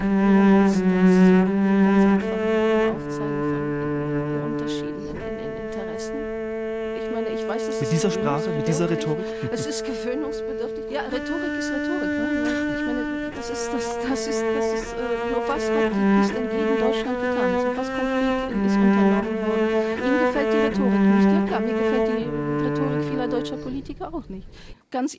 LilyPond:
\new Staff \with { instrumentName = "cello" } { \time 4/4 \tempo 4 = 81 g4 fis4 g4 a4 | d2. a4~ | a1~ | a2. d'4~ |
d'2 ais4 a4 | ais4 a8 g8 a4 b4 | c'4 g4 a4 b8 a8 | g4 a4 d2 | }